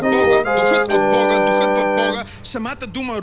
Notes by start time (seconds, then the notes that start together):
0.00 C4 D#4 G4 D#5
0.23 A#3
0.44 G#3 G#4 C5 F5
0.87 G3 D4 B4 G5